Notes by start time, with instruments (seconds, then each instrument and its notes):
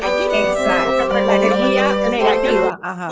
0.00 bassoon B3, viola G4, horn D5, violin G5
0.29 violin F#5
0.55 bassoon C4, violin E5
0.82 horn C5
1.09 bassoon G3, violin D5
1.62 horn B4
2.17 bassoon A3, horn A4, violin C5
2.44 viola F#4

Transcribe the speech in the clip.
allí. Exacto. Lo que La recogió. energía Entonces, negativa, ajá.